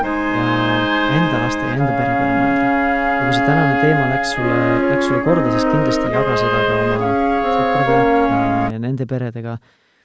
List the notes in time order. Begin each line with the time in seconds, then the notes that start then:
0.00 G#3 D#4 C5 G#5
1.76 C#3 C#4 G#4 F5
4.35 C#4 F4 D#5
4.80 C#5
5.22 C4 D#4 D#5
5.64 A#4
6.08 G#3 G#4 C5
6.98 C#4 C#5 F5
7.42 C4
7.85 A#3 C#4
8.29 G#3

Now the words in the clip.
ja, ja enda laste ja enda pere peale mõelda ja kui see tänane teema läks sulle, läks sulle korda, siis kindlasti jaga seda ka oma sõprade, nende peredega,